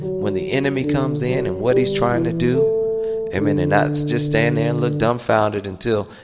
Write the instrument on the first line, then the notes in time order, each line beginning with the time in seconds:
tuba
0.00 F#3
0.80 D3
1.26 F#3
1.69 G3
2.11 E3
2.52 A3
3.37 D3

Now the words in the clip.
when the enemy comes in and what he's trying to do. Amen. And not just stand there and look dumbfounded until